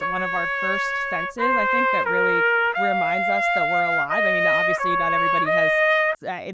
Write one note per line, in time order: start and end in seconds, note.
0.00 1.34 C#5
1.38 2.05 C5
2.05 2.73 A#4
2.73 4.09 F5
4.09 4.77 D#5
4.78 5.45 C#5
5.45 6.13 D#5